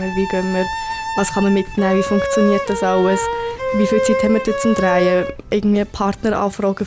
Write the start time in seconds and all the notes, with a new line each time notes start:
0.00 A5
1.77 C#5
2.66 A#4
3.58 C5
4.46 C#5